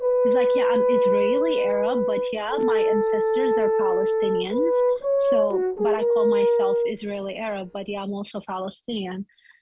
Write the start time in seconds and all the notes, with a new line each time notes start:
0.00 B4
2.48 A4
4.50 B4
5.01 C#5
5.50 F#4
5.76 G#4
5.97 A#4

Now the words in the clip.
He's like, yeah, I'm Israeli Arab, but yeah, my ancestors are Palestinians. So, but I call myself Israeli Arab, but yeah, I'm also Palestinian.